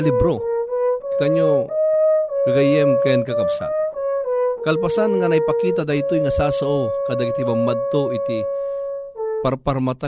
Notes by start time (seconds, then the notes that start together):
0.00 B4
0.36 A#4
0.68 B4
1.00 C#5
1.67 D#5
2.28 C#5
3.28 D5
3.59 D#5
3.93 C#5
4.24 B4
4.58 A#4
5.90 C#5
9.15 A4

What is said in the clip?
libro. Kita nyo, gagayem ken kakabsat. Kalpasan nga naipakita daytoy nga sasao, kadagiti mamadto iti parparmata